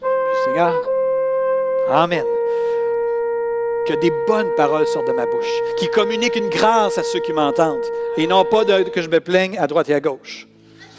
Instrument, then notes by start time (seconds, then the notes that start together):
horn
0.02 C5
0.62 B4
0.84 C5
2.12 A#4